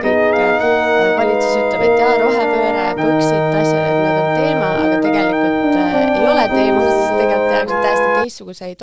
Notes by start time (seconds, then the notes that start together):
0.00 B3 D#4 G#4 D#5
0.32 F5
0.59 A#3 A#4 F#5
1.18 G#3 B4 F5
1.77 A#3 A#4
2.40 D4
2.96 D#3 D#4 G5
4.74 D#4
5.03 F5
5.32 G5
5.61 D4
5.90 C4 D4 D5
6.16 B3
6.48 C4 D#4 G4
6.79 A#3
7.08 G#3 C5
7.66 F4 B4 G#5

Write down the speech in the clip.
kõik äh, valitsus ütleb, et jaa, rohepööre, Põxit, asjad, et need on teema, aga tegelikult äh, ei ole teema, sest tegelikult tehakse täiesti teistsuguseid